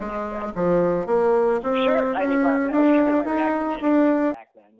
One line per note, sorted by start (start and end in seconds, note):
0.00 0.53 G#3
0.55 1.06 F3
1.06 1.60 A#3
1.62 2.16 C4
2.17 2.71 C#4
2.71 3.24 D4
3.24 3.78 D#4
3.81 4.34 D4